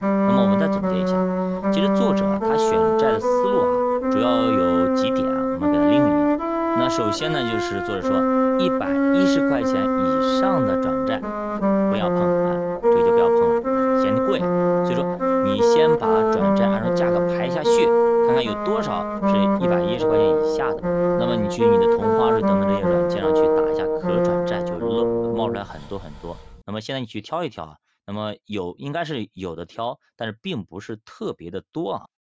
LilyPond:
\new Staff \with { instrumentName = "bassoon" } { \time 4/4 \tempo 4 = 75 g4 fis4 g4 a4 | b4 c'2 d'4 | e'4 f'4 c'4 cis'4 | c'2 gis8 g8 f4 |
ais4 c'4 f4 c'8 ais8 | a8 g8 f4 ais4 gis4 | g8 f8 dis4 f4 ais8 a8 | g8 f8 dis4 f4 ais,4 | }